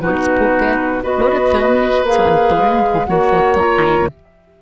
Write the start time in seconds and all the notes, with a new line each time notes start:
0.00 B2 D#4 F#4 B4
1.02 B3 F#4 B4 D#5
2.03 A#3 G#4 F5
2.57 G#3
3.05 A#3 F#4 C#5 F#5
3.57 F4 A#5